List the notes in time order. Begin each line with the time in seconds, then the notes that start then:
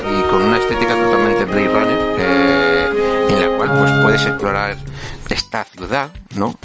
0.00 D#4 F#4 A#4 D#5
0.72 A#3 F4 C#5
1.45 C4 D#4 G#4 D#5
2.19 C#4 F5
2.92 G#3 C4 D#5
3.64 C#3 G#3 F5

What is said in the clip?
Y con una estética totalmente Blade Runner, eh, en la cual pues puedes explorar esta ciudad, ¿no?